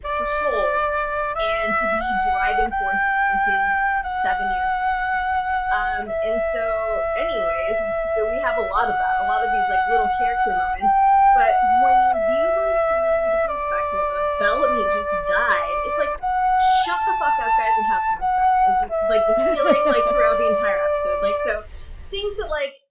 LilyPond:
\new Staff \with { instrumentName = "flute" } { \time 4/4 \tempo 4 = 89 d''2 e''4 fis''4 | g''2 fis''2~ | fis''4 e''2.~ | e''4 fis''2. |
g''4 fis''4 e''2 | d''1 | fis''4 a''2 fis''4 | e''4 d''2. | }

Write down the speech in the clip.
to hold and to be driving forces for things seven years later. Um, and so, anyways, so we have a lot of that, a lot of these like little character moments. But when you view them through the perspective of Bellamy just died, it's like shut the fuck up, guys, and have some respect. Is like the feeling like throughout the entire episode. Like so, things that like